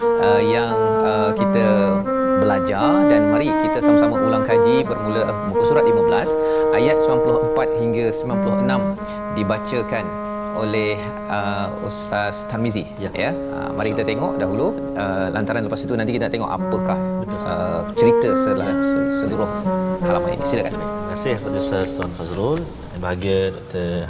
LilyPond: \new Staff \with { instrumentName = "bassoon" } { \time 4/4 \tempo 4 = 87 ais4 a4 g4 c'4 | d'4 dis'8 d'8 c'8 ais8 gis4 | ais4 dis2. | g4 gis2.~ |
gis2. cis4~ | cis1 | fis4 gis4 ais8 c'8 cis'4 | gis8 fis8 f8 cis8 gis4 cis4 | }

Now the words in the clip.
uh, yang uh, kita belajar dan mari kita sama-sama ulang kaji bermula muka surat 15 ayat 94 hingga 96 dibacakan oleh uh, Ustaz Tarmizi Ya. ya. Uh, mari kita tengok dahulu uh, lantaran lepas itu nanti kita nak tengok apakah Betul. uh, cerita selah, Ya. seluruh halaman ini. Silakan. Baik, terima kasih kepada Ustaz Tuan Fazrul yang bahagia Dr.